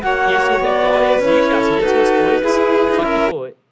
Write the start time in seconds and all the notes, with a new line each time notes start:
0.00 A#3 F#4 C#5 F#5
0.59 B3 D5
0.91 B4
1.19 C#4 E4 C#5
1.51 A4
1.81 D#4 F#4 B4
2.40 E4 G#4
2.90 D#4
3.01 C#4 A#4 E5